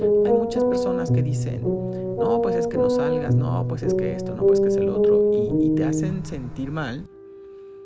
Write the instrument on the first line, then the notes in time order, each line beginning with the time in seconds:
tuba
0.00 G#3
0.27 A#3
0.54 B3
1.07 B2
1.64 F#3
2.17 A#3
2.75 B3
3.27 B2
3.84 F#3
4.40 G3
4.93 G#3
5.49 D#3